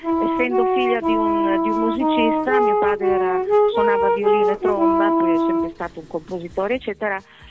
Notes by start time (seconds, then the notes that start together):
0.00 E4
0.47 F#4
0.97 E4
1.97 D#4
2.46 G#4
2.97 F#4
3.46 G#4
3.71 A#4
4.19 G#4
4.61 F#4
4.74 E4